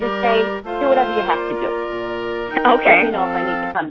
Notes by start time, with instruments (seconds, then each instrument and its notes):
0.00 bassoon G3, clarinet G4, oboe A#4, flute D5
0.63 bassoon A3, clarinet F4, oboe C5, flute F5
1.24 bassoon A#3, flute D5
1.54 oboe A#4
1.89 bassoon A#2
2.47 bassoon D#3, clarinet D#4, flute G5
2.82 clarinet D4
3.11 bassoon F3, clarinet C4, oboe A4, flute F5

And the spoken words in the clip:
to say, do whatever you have to do. Okay. Let me know if I need to come